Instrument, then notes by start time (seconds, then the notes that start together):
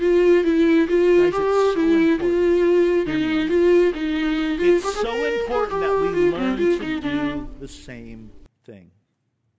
viola
0.00 F4
0.44 E4
0.88 F4
1.32 G4
1.75 E4
2.19 F4
3.06 D#4
3.48 F4
3.94 D#4
4.58 F4
4.83 G4
4.94 G#4
5.06 A#4
5.50 G#4
5.70 G4
6.13 F4
6.36 C4
6.57 F4
6.81 D#4
7.02 D4